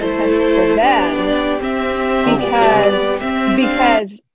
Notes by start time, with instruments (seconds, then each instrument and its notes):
0.00 cello A3, viola E4, violin A4 C5
0.78 cello B3, viola D4, violin G4 D5
1.59 viola C4, cello C4, violin E5
2.39 viola G3, cello B3, violin D5
3.19 viola C4, cello C4, violin E5
3.60 viola D4, violin F5